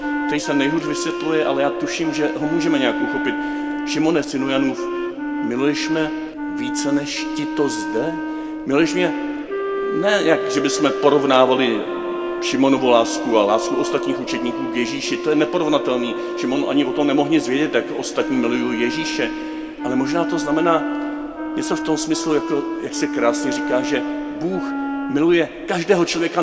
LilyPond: \new Staff \with { instrumentName = "clarinet" } { \time 4/4 \tempo 4 = 76 d'8 dis'8 f'4. dis'8 d'4~ | d'4. dis'8 f'8 d'8 dis'4 | d'4 dis'2 d'4 | g'2. f'4 |
dis'4 f'4 e'4 f'4~ | f'2. dis'4~ | dis'4 d'2 dis'4 | e'4 d'2 cis'4 | }